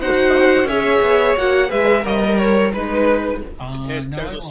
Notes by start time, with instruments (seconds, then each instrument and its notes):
0.00 cello D#4, viola F#4, violin C5 F#5
0.64 cello C#4, viola G#4, violin C#5 E5
1.01 cello B3
1.36 cello A#3, viola F#4, violin F#5
1.67 cello G#3, viola G#4, violin B4 E5
2.02 cello G3, violin A#4 D#5, viola A#4
2.37 violin C#5
2.73 cello G#3, viola D#4, violin B4